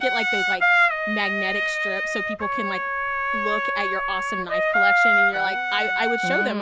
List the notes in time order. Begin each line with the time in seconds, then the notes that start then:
0.00 F#5
0.60 F5
0.89 D#5
2.39 C#5
4.48 D#5
4.73 F5
5.32 F#5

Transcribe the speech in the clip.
get like those like magnetic strips so people can like look at your awesome knife collection and you're like I, I would show them.